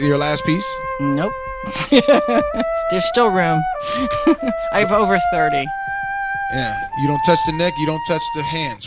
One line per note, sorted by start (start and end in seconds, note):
0.01 1.88 C5
1.89 2.50 D5
2.50 3.11 E5
3.11 3.73 F#5
3.73 4.36 D5
4.38 5.00 E5
5.00 5.62 F5
5.64 6.89 G5
6.90 7.50 A5
7.50 8.75 A#5